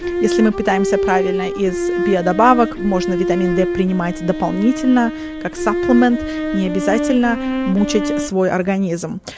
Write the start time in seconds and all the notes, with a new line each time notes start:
0.00 F4
0.51 G4
1.66 F4
2.18 D#4
2.77 F4
3.86 D#4
5.55 F4
6.10 D#4
6.65 D4
7.20 C4
7.77 D4